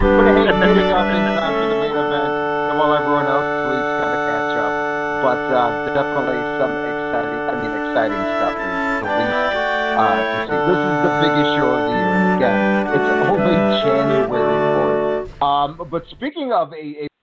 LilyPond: <<
  \new Staff \with { instrumentName = "clarinet" } { \time 4/4 \tempo 4 = 126 g'4 d''4 e''2 | fis''1~ | fis''1~ | fis''1~ |
fis''4 e''4 a''4 g''4~ | g''2 fis''2~ | fis''4 a''4 g''4 fis''4 | e''2 d''2 | }
  \new Staff \with { instrumentName = "clarinet" } { \time 4/4 d'4 a'4 b'4 a'4~ | a'1~ | a'1~ | a'1~ |
a'2. d''4~ | d''4 cis''4 a'2~ | a'2 b'4 fis'4 | b'4 a'8 g'8 fis'2 | }
  \new Staff \with { instrumentName = "trombone" } { \time 4/4 b4 d'2 cis'4 | d'1~ | d'1~ | d'1~ |
d'4 e'2 d'8 e'8 | fis'4 e'4 d'2~ | d'1~ | d'4 cis'4 a2 | }
  \new Staff \with { instrumentName = "cello" } { \time 4/4 g4 fis4 g4 a4 | d1~ | d1~ | d1 |
d'2 cis'4 b4 | a2 d2~ | d4 fis4 g4 a4 | g4 a4 d2 | }
>>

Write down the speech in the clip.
But hey, getting up in time for the main event, then while everyone else sleeps, kind of catch up but uh, definitely some exciting. I mean, exciting stuff is the least uh, to see. This is the biggest show of the year, and again, it's only January fourth. Um, but speaking of a,